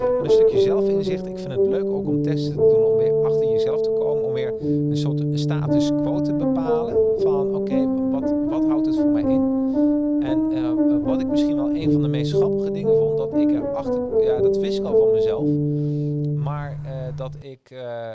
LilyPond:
\new Staff \with { instrumentName = "tuba" } { \time 4/4 \tempo 4 = 117 b8 a8 g4 fis4 g4 | d4 a2.~ | a4 d2 d'4~ | d'8 c'8 ais8 a8 g4 c'4 |
d'8 dis'4 d'8 c'4 d'4 | dis'4 d'8 c'8 d'4 d4 | g4 a4 d'8 cis'8 b8 a8 | g4 a4 d2 | }